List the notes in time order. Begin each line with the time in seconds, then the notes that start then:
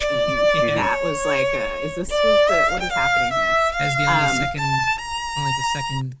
0.00 D5
0.81 C#5
2.10 D5
2.48 E5
2.69 F5
2.79 G5
2.90 F5
3.30 E5
3.72 F5
4.57 A5
4.98 A#5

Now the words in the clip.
And Yeah. that was like, uh, is this supposed to, what is happening here? As the only Um, second, only the second